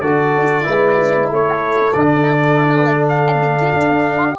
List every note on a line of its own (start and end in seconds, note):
0.00 0.65 D3
0.00 0.63 F#4
0.00 0.65 A4
0.00 1.29 D5
0.63 1.30 G#3
0.63 1.92 E4
0.63 1.30 B4
1.30 1.94 A3
1.30 4.35 A4
1.30 1.92 C#5
1.92 3.72 D3
1.92 4.35 D4
1.92 3.05 D5
3.09 4.35 F5
3.72 4.35 D4